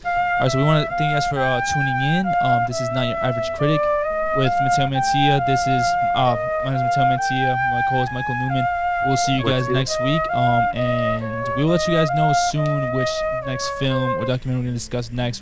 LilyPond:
\new Staff \with { instrumentName = "flute" } { \time 4/4 \tempo 4 = 134 f''4 e''4 f''4 g''4~ | g''4 f''4 e''2 | d''4 dis''4 f''4 g''4 | f''2 dis''4 f''4 |
g''2 gis''4 f''4~ | f''4 cis''4 dis''4 f''4 | dis''4 cis''4 dis''4 f''4 | dis''2 cis''4 c''4 | }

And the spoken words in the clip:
All right, so we want to thank you guys for uh, tuning in. Um, this is not your average critic with Mateo Mantilla. This is uh, my name is Mateo Mantilla. My co-host Michael Newman. We'll see you What's guys good? next week. Um, and we will let you guys know soon which next film or documentary we're gonna discuss next.